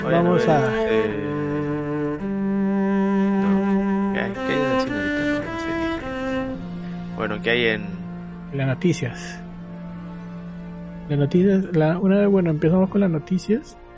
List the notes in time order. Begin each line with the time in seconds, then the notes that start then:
0.00 A3
1.10 D3
2.19 G3
4.34 C4
4.87 D4
5.45 E4
6.00 C4
6.54 F3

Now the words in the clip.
vamos a... Este... No. ¿Qué hay? ¿Qué hay en el cine ahorita? No, no sé ni qué hay en el cine. Bueno, ¿qué hay en...? Las noticias. Las noticias... La, una vez, bueno, empezamos con las noticias.